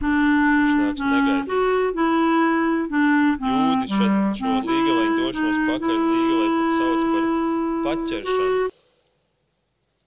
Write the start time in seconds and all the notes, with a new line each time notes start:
0.01 D4
0.96 C#4
1.46 F#4
1.93 E4
2.89 D4
3.38 C4
3.86 G3
4.39 C4
4.64 E4
5.31 D#4
5.78 E4
8.22 F#4